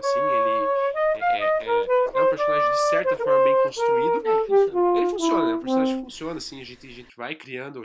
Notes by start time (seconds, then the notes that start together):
0.00 C#5
0.93 D#5
1.19 F5
1.38 D#5
1.65 A#4
1.86 B4
2.12 C5
2.36 D5
3.04 C5
3.19 A#4 C5
3.76 A#4
4.22 A4
4.46 G4
4.69 F4
5.15 E4
5.62 C4